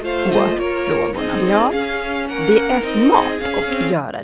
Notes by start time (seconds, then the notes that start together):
0.00 A3 F4 C5 F5
0.31 D#5
0.57 A#3 A#4 C#5
1.12 C4 D#4 G#4 D#5
1.71 C#4 F5
2.27 A#3 A#4 F#5
2.81 C4 D#4 D#5
3.11 G#4
3.38 C#4 F5
3.67 C4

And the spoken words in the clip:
på ja. frågorna? Ja, det är smart att göra